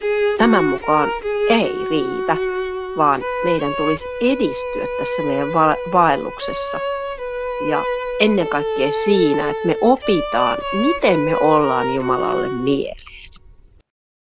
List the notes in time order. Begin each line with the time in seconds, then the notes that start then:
0.01 G#4
0.38 F#4
0.81 A#4
1.21 G#4
1.62 F#4
3.20 B4
3.59 C#5
3.99 B4
6.39 C#5
7.17 B4
8.37 A4
10.01 D5
10.61 C#5
11.02 B4
11.60 A#4
12.01 F#4